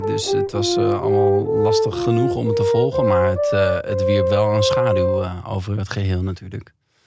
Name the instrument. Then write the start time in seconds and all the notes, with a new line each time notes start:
horn
0.00 A4
0.26 G4
0.53 F4
1.00 G4
1.44 A4
1.91 F4
2.43 A#4
2.91 C5
3.35 D5
3.85 C5